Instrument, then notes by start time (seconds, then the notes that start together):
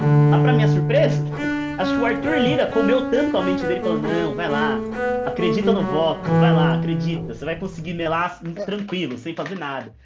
double bass
0.00 D3
1.37 D4
1.78 C#4
2.25 B3
2.70 C#4
3.14 D4
3.39 C#4
3.59 B3
3.81 A3
4.06 G#3
4.49 A3
4.94 B3
5.38 A3
5.61 G3
5.80 F#3
6.25 E3